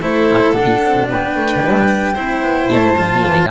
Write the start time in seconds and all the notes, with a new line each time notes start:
0.00 A3 E4 A4 C5
0.52 D4 F#5
0.58 D4
0.83 C4
1.08 B3 B4 G5
1.35 A3
1.67 G3
2.14 C4 E4 C5
2.41 B3
2.70 A3 A5
2.97 F3 F4
3.26 E3